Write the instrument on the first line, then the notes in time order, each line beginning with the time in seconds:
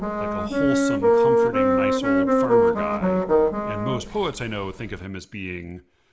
bassoon
0.00 G#3
0.49 C#4
1.01 A#3
1.51 C4
2.01 C#4
2.25 C4
2.48 A#3
2.74 G#3
3.00 F#3
3.27 D#3
3.51 G#3